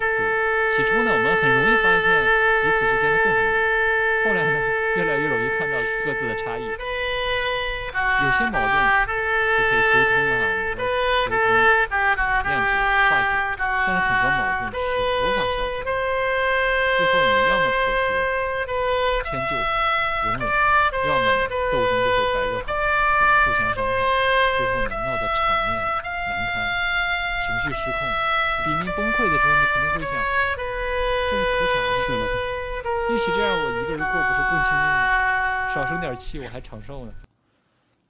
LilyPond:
\new Staff \with { instrumentName = "oboe" } { \time 4/4 \tempo 4 = 53 a'1~ | a'2 b'4 fis'8 g'8 | a'4. b'8 a'8 g'16 fis'16 g'4 | fis'4 b'4 c''2~ |
c''8 b'8 e''4 d''8 c''8 b'4 | d''4 c''4 e''4 f''4~ | f''8 e''4 d''4 cis''8 b'4~ | b'4 ais'4 fis'2 | }